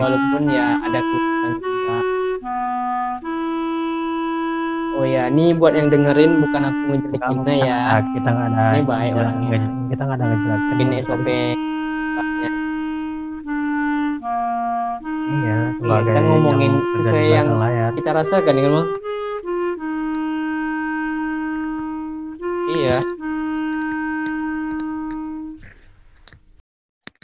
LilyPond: \new Staff \with { instrumentName = "clarinet" } { \time 4/4 \tempo 4 = 75 cis'8 d'8 e'4 fis'4 b4 | e'2. d'4~ | d'4 c'2.~ | c'8. d'4 dis'2~ dis'16~ |
dis'8. d'4 ais4 dis'4 f'16~ | f'2~ f'8. g'4 gis'16~ | gis'16 f'8 dis'2.~ dis'16 | f'4 dis'2. | }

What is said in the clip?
walaupun ya ada keluh kesahnya juga. Oh ya, ini buat yang dengerin bukan aku ngejelekin kita ya. ada, kita nggak ada Ini baik orangnya. nge- kita nggak ada ngejelakin Mungkin tadi SOP perusahaannya. Iya, Iya, sebagai kita ngomongin yang sesuai yang layar. kita rasakan ya, Bang. Iya.